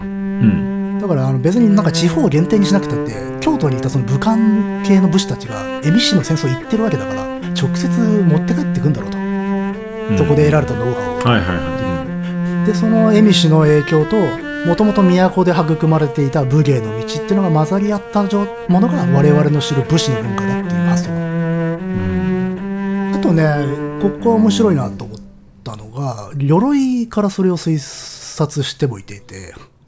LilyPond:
\new Staff \with { instrumentName = "cello" } { \time 4/4 \tempo 4 = 77 g2 e4 d4 | c4 g2 c'8 d'8 | e'8 c'4 f2 g8~ | g8 a4 b4 c'4 f8~ |
f4. f'8 e'8 d'8 c'8 ais8~ | ais4 a2 ais4 | f4 ais8 a8 g8 f8 e4 | fis4 g4 d4 g,4 | }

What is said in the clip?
うん。だからあの別になんか地方を限定にしなくたって、京都にいたその武漢系の武士たちが蝦夷市の戦争行ってるわけだから、直接持って帰ってくんだろうと。そこで得られたノウハウを。はいはいはい。うん。で、その蝦夷の影響と、もともと都で育まれていた武芸の道っていうのが混ざり合ったものが我々の知る武士の文化だっていう発想なの。うん。あとね、ここは面白いなと思ったのが、鎧からそれを推察してもいていて、